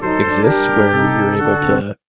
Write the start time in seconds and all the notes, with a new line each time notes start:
0.00 F#3 D#4 A4 C5
0.25 D4
0.43 G3 G4 A#4
0.92 C3 D#4 A4
1.36 D3 D4 F#4
1.63 C4